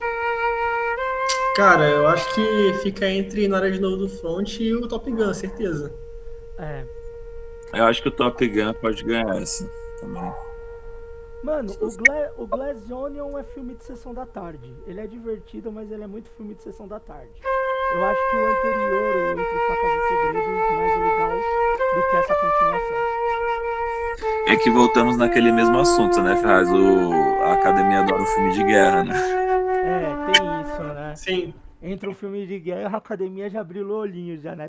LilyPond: \new Staff \with { instrumentName = "flute" } { \time 4/4 \tempo 4 = 62 ais'4 c''2 ais'4~ | ais'1~ | ais'1~ | ais'1~ |
ais'2 c''2 | ais'4 a'4 ais'8 c''8 d''8 ais'8~ | ais'4 a'4 f'2 | g'4 a'8 g'8 fis'4 d'4 | }